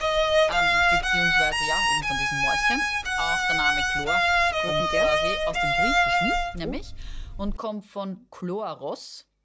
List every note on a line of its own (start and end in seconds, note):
0.00 0.50 D#5
0.52 1.02 F5
1.02 1.51 F#5
1.51 2.01 A#5
2.02 3.03 G#5
3.05 4.06 F#5
4.06 4.52 F5
4.52 5.53 D#5
5.54 6.55 F5